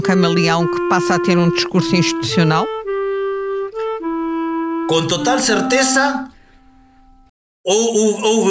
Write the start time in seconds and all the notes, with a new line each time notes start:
0.00 G4
0.56 F4
1.71 E4
2.27 A4
2.84 G4
3.71 A4
4.00 E4
5.14 D4
5.41 C4